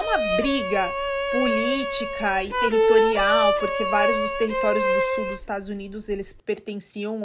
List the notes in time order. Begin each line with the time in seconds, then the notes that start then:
0.00 D#5
0.44 C#5
2.51 B4
2.71 A4
3.15 D5
3.58 C#5
4.49 C5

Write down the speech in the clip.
uma briga política e territorial, porque vários dos territórios do sul dos Estados Unidos eles pertenciam